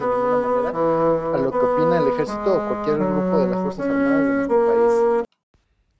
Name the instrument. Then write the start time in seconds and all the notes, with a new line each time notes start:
bassoon
0.00 B3
0.72 E3
1.51 B3
2.26 G#3
2.98 F#3
3.77 C#4
4.48 A#3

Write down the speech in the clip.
de ninguna manera a lo que opina el ejército o cualquier grupo de las Fuerzas Armadas de nuestro país.